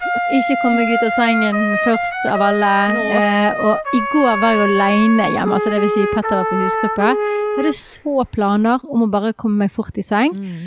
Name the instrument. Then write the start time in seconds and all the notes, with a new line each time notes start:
trumpet
0.00 F5
1.52 D#5
1.93 F5
2.11 F#5
2.33 D#5
3.84 C#5
5.44 G#4
6.23 A4
6.98 G#4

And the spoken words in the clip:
Ikke kom meg ut av sengen først av alle. No. Eh, og i går var jeg alene hjemme, altså det vil si Petter var på husgruppe. Hadde så planer om å bare komme meg fort i seng.